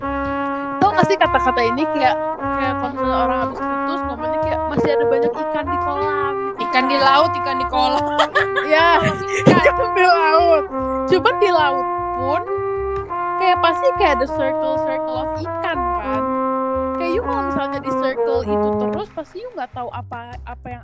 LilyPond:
\new Staff \with { instrumentName = "trombone" } { \time 4/4 \tempo 4 = 101 cis'4. dis'8 f'4 dis'4 | cis'4 c'4 cis'4 dis'4 | ais4 dis'8 f'8 g'4 f'4~ | f'4 d'4 g'2 |
f'4 g'4 c'4 f'4~ | f'4 g'4 f'2 | dis'2 e'8 f'8 c'4~ | c'4 cis'4 c'8 ais8 gis4 | }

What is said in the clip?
tau gak sih kata-kata ini kayak kayak kalau misalnya orang habis putus ngomongnya kayak masih ada banyak ikan di kolam gitu Ikan di laut, ikan di kolam. ya Ikan. ikan di laut cuman di laut pun kayak pasti kayak ada circle circle of ikan kan kayak you kalau misalnya di circle itu terus pasti you nggak tahu apa apa yang